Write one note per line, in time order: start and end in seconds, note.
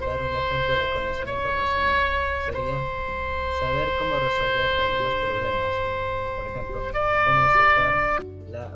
0.00 1.25 C5
1.25 2.52 C#5
2.53 6.93 C5
6.93 8.20 D5